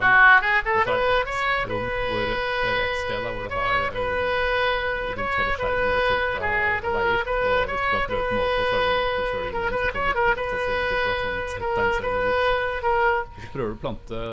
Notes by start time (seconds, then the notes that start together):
0.01 F#4
0.41 G#4
0.65 A4
0.85 B4
1.25 C#5
1.68 B4
3.49 C#5
3.94 B4
5.16 C#5
5.58 B4
6.40 G#4
6.83 A#4
7.25 B4
7.67 C#5
8.09 B4
9.52 A#4
9.71 B4
9.93 C#5
10.14 A#4
10.36 B4
11.60 A#4
12.02 B4
12.82 A#4